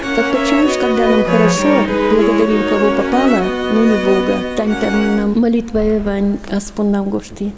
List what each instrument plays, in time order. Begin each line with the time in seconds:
0.00 cello A#3, viola C#4, violin C#5 F#5
0.33 violin E5
0.62 cello B3, viola F#4, violin D#5
0.94 violin B4
1.25 cello F3, viola G#4, violin C#5
1.57 cello G3, viola D#4, violin A#4
1.87 cello G#3, violin G#4 B4
2.18 viola E4, violin C#5
2.47 cello A#3, viola D#4, violin F#4
2.78 viola C#4
3.12 violin D#5
3.27 violin E5
3.40 viola B3, cello B3, violin D#5
4.65 cello A#3, viola C#4, violin F#5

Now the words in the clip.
Так почему ж, когда нам хорошо, благодарим кого попало, но не Бога? Тань нам молитва Эвань, Аспон нам гошти.